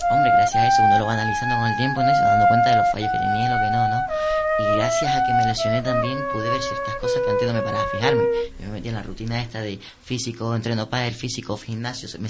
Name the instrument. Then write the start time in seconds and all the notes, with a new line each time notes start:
flute
0.00 F5
0.52 G5
1.01 G#5
1.96 F5
2.99 F#5
4.08 D#5
4.80 E5
5.03 F#5
5.57 E5
5.83 D#5
6.02 C#5
7.01 B4
7.52 C#5
8.00 A#4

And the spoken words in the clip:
Hombre, gracias a eso uno lo va analizando con el tiempo, ¿no? Y se va dando cuenta de los fallos que tenía y lo que no, ¿no? Y gracias a que me lesioné también pude ver ciertas cosas que antes no me paraba a fijarme. Yo me metía en la rutina esta de físico, entreno para el físico, gimnasio, me